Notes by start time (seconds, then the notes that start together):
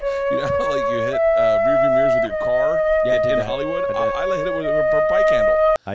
0.00 C#5
1.12 E5
2.29 D#5
3.46 C#5
4.62 D#5